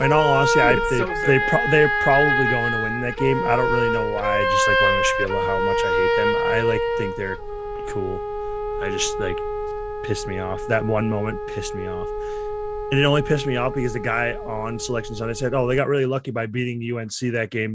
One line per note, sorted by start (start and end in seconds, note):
0.00 1.05 A#4
1.07 3.17 G#4
3.17 4.22 A#4
4.22 5.27 C5
5.28 7.37 A#4
7.37 15.78 G#4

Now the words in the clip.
In all honesty, I they so they pro- they're probably going to win that game. I don't really know why. I just like wanted to spiel about how much I hate them. I like think they're cool. I just like pissed me off. That one moment pissed me off. And it only pissed me off because the guy on Selection Sunday said, "Oh, they got really lucky by beating UNC that game.